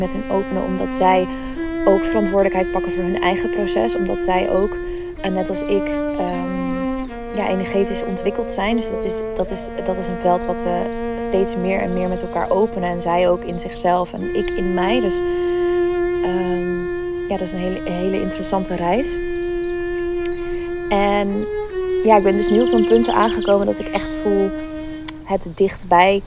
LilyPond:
\new Staff \with { instrumentName = "viola" } { \time 4/4 \tempo 4 = 76 c'2 e'4 f'4~ | f'2~ f'8 dis'8 d'4 | c'4 ais2 a4 | ais1~ |
ais2 f'2~ | f'2 dis'2 | f'2. gis'8 fis'8 | f'2 dis'2 | }